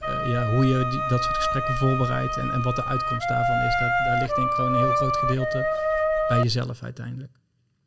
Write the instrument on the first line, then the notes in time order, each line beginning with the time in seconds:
flute
0.01 D#5
3.19 F5
4.28 D5
5.38 D#5